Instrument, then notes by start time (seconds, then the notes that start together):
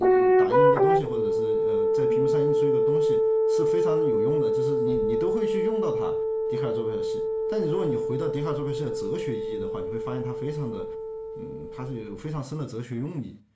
horn
0.01 F#4
0.51 B4
0.77 G4
1.03 A4